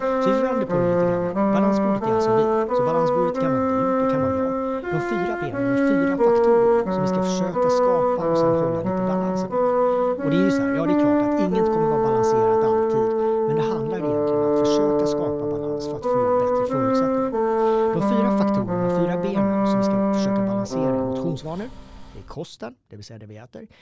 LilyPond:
\new Staff \with { instrumentName = "bassoon" } { \time 4/4 \tempo 4 = 90 c'4 f4 g4 a4 | b4 c'2~ c'16 f'8.~ | f'16 cis'4 ais4 fis4 b8.~ | b16 e4 fis4 b4 cis'8.~ |
cis'16 d'4 a2~ a8.~ | a4 d2. | b4 c'4 a4 g4 | f4 g2 c4 | }